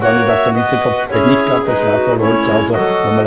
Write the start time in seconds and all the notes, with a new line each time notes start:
0.00 A#3 F#4 C#5 F#5
0.27 E5
0.53 B3 B4 D#5
1.09 C#4 E4 G#4 C#5
1.65 G#3 D#4 B4
1.91 F#4
2.17 A3 C#4 E4 C#5
2.46 G#3
2.71 F#3 F#4 A4 D#5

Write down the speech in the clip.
gar nicht auf der Liste gehabt, hätte nicht geglaubt, dass Raphael Holzhauser nochmal